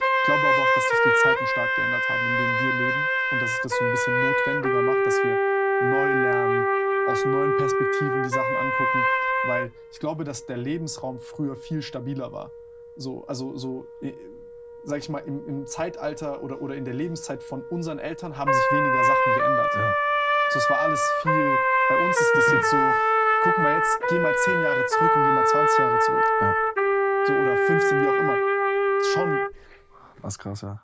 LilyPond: \new Staff \with { instrumentName = "trumpet" } { \time 4/4 \tempo 4 = 65 c''4 ais'8 c''2~ c''8 | b'4 g'2.~ | g'4 c''4. ais'4.~ | ais'1~ |
ais'1 | c''4 d''2 c''4 | ais'8 a'4. b'4 a'4~ | a'4 g'2. | }